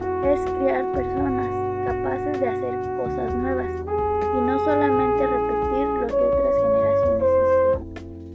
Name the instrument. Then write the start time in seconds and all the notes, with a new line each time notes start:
horn
0.00 F#4
3.86 G#4
6.10 C#5
7.20 C5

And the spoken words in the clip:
es criar personas capaces de hacer cosas nuevas y no solamente repetir lo que otras generaciones hicieron.